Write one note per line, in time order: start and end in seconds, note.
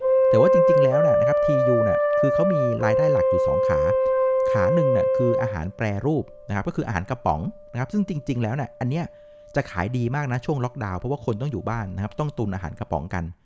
0.00 0.91 C5
0.91 2.79 D5
2.80 5.60 C5
5.60 13.10 D5